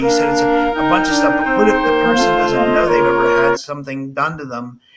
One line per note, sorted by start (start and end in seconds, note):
0.00 0.71 A#3
0.00 0.71 D4
0.00 1.44 A#4
0.00 0.74 F5
0.71 2.14 D#4
0.71 1.08 D#4
0.71 2.12 G5
1.08 1.44 D4
1.44 1.80 C4
1.44 2.87 C5
1.82 2.16 A#3
2.12 2.87 A3
2.12 3.57 F4
2.12 2.48 F5
2.51 2.86 D#5
2.86 3.57 A#3
2.86 3.57 A#4
2.86 3.57 C#5